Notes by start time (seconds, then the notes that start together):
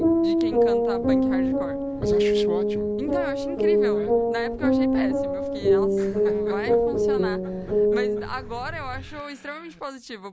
0.00 E4
0.52 A#3
1.03 C4
1.51 C#4
2.01 G#3
3.07 C#4
3.57 G#3
4.07 A#3
4.62 C4
5.10 C#4
5.63 G3
6.13 G#3
6.66 A#3
6.93 G#3
7.16 F#3
7.69 G#3